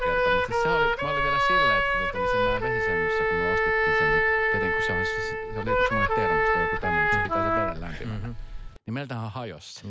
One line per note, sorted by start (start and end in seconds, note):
0.00 0.47 B4
0.50 0.97 A#4
0.97 2.13 C#5
2.13 2.60 B4
2.60 5.65 A4
5.67 5.89 B4
5.89 6.08 C#5
6.08 6.79 A4
6.82 7.28 G#4
7.28 7.75 E4